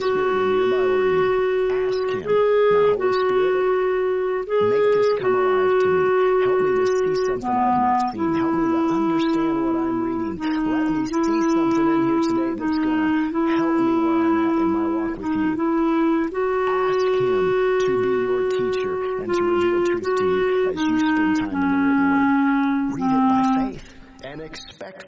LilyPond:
\new Staff \with { instrumentName = "clarinet" } { \time 4/4 \tempo 4 = 81 fis'2. gis'4 | fis'2 gis'4 fis'4~ | fis'2 b4 e'4~ | e'2 dis'4 e'4~ |
e'4 dis'4 e'2~ | e'8 dis'8 e'4 fis'2~ | fis'2 f'4 fis'4 | dis'4 cis'2 c'4 | }